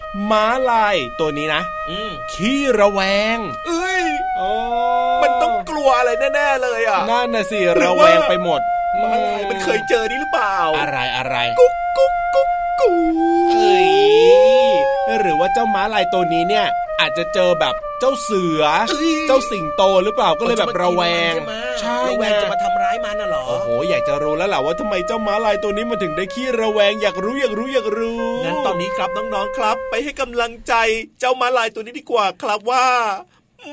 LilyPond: \new Staff \with { instrumentName = "flute" } { \time 4/4 \tempo 4 = 64 dis''1 | fis''4 f''4 dis''4 cis''4 | dis''4 f''4 g''2 | f''2 g''4 gis''4 |
g''4 f''4 dis''4 d''4~ | d''2. dis''4 | f''8 dis''8 d''4 dis''2 | cis''2 c''2 | }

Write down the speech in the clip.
ม้าลายตัวนี้นะอืมขี้ระแวง เอ้ยอ๋อมันต้องกลัวอะไรแน่ๆเลยอะนั่นน่ะสิหรือระว่าแวงไปหมดม้าลายมันเคยเจอนี่หรือเปล่า อะไรอะไรกุ๊กกุ๊กกุ๊กกูเอ้ยหรือว่าเจ้าม้าลายตัวนี้เนี่ยอาจจะเจอแบบ เจ้าเสือเจ้าสิงโตหรือเปล่าก็เลยแบบระแวงใช่ระแวไงงจะมาทำร้ายมันน่ะเหรอโอ้โหอยากจะรู้แล้วแหละว่าทำไมเจ้าม้าลายตัวนี้มันถึงได้ขี้ระแวงอยากรู้อยากรู้อยากรู้งั้นตอนนี้ครับน้องๆครับ ไปให้กำลังใจเจ้าม้าลายตัวนี้ดีกว่าครับว่า